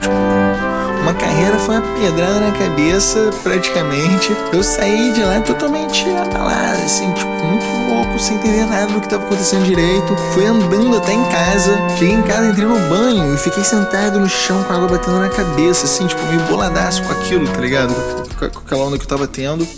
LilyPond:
<<
  \new Staff \with { instrumentName = "oboe" } { \time 4/4 \tempo 4 = 105 g'4. a'8 b'4 c''4~ | c''2 e''2 | fis''2 g''2~ | g''1~ |
g''4 ais''2 a''4~ | a''4. fis''8 e''4 fis''4~ | fis''4 dis''2. | fis''4 cis''2 b'4 | }
  \new Staff \with { instrumentName = "horn" } { \time 4/4 d'4 e'8 fis'8 g'2~ | g'2 c''4 a'4~ | a'2 ais'2~ | ais'1 |
b'4 c''2.~ | c''2 cis''2~ | cis''4 b'2.~ | b'2 ais'4 fis'4 | }
  \new Staff \with { instrumentName = "trombone" } { \time 4/4 b4 c'4 d'4 e'4~ | e'2 g'4 e'4 | d'1~ | d'1~ |
d'4 g'2 f'4~ | f'4 a'4 gis'4 fis'4~ | fis'1~ | fis'2~ fis'8 e'8 dis'4 | }
  \new Staff \with { instrumentName = "cello" } { \time 4/4 g,4 g2 c4~ | c2 c'4 cis'4 | d'4 d4 g2~ | g1~ |
g4 e4. c8 f4~ | f2 cis'4 ais4~ | ais4 b2 b,8 cis8 | dis8 e8 fis4 fis,4 b,4 | }
>>